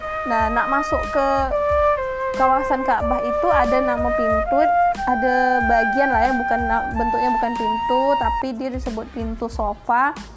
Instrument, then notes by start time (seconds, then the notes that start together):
flute
0.00 D#5
1.50 D5
1.96 C5
2.99 D5
3.95 D#5
4.45 F5
4.96 G5
6.94 A5
7.43 A#5